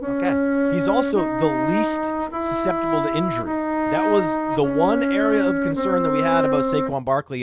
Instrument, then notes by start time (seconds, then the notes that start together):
bassoon
0.00 C#4
1.14 D#4
2.31 E4
3.45 D#4
4.61 C#4
5.75 C4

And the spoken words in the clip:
Okay. He's also the least susceptible to injury. That was the one area of concern that we had about Saquon Barkley.